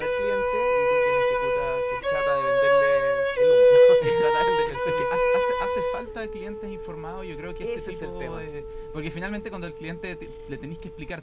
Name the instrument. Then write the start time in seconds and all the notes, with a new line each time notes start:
violin
0.00 B4
2.03 C#5
3.36 B4
4.01 A#4
4.73 B4
6.05 A4